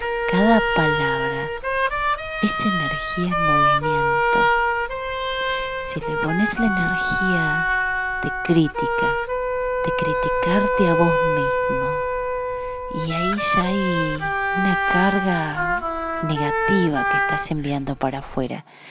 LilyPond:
\new Staff \with { instrumentName = "oboe" } { \time 4/4 \tempo 4 = 110 ais'2. c''8 d''8 | dis''2 d''4 ais'4~ | ais'4 c''2 ais'8 gis'8 | fis'1 |
ais'4 b'2.~ | b'1 | e''8 d''8 c''4 g'2~ | g'8 f'8 e'4 a'4 g'4 | }